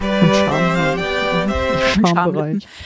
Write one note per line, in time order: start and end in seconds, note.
0.00 0.48 G3
0.00 1.94 G4
0.00 0.49 B4
0.00 0.51 D5
0.48 0.97 C4
0.48 0.97 C5
0.48 0.75 E5
0.75 0.95 F5
0.95 1.47 D5
0.95 1.44 G5
1.01 1.49 B3
1.47 1.94 C4
1.47 1.94 C5
1.47 1.94 E5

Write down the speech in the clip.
Und Schamhaare, genau. Ja, Schambereich.